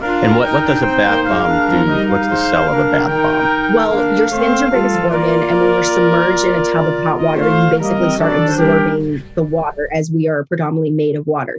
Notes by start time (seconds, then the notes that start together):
0.00 D4 F4 A#4 F5
0.42 D#4 G5
0.64 D4
0.81 C4 C5
1.05 A#3
1.23 G#3 F5
1.43 D4 A#4
1.68 F3
1.85 G3 D#4 D#5
2.07 F5
2.27 G#3 C5
2.67 A#3 D4 A#4
3.05 D#3 D#4 G5
3.88 A#3 D4 F5
4.30 A3 C4 C5
4.71 G3 F4 A4
4.92 F3
5.10 A#3 A#4 D5
7.16 D#5
7.34 A3 C5 F5
7.77 G3 A#3 A#4 D#5
7.97 C4
8.18 F#3 D4 A4 D5
8.48 C5
8.57 G3 G4 A#4